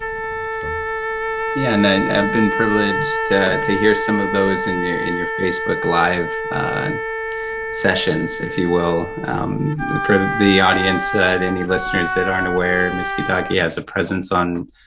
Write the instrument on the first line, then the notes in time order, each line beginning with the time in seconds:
oboe
0.00 A4
9.77 G4
11.67 F#4
12.60 G4